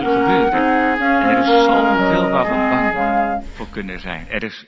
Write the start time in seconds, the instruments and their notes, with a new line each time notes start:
0.00 bassoon A#3, clarinet C#4, oboe A#4, flute F#5
0.50 bassoon C4, clarinet D#4, oboe G#4
0.99 bassoon C#4, clarinet C#4, flute F5
1.21 bassoon C4
1.46 bassoon A#3, oboe A#4
1.73 bassoon G#3
1.96 bassoon F#3, flute D#5
2.43 bassoon G#3, clarinet C4, oboe G#4
2.91 bassoon C#3, clarinet G#3, flute F5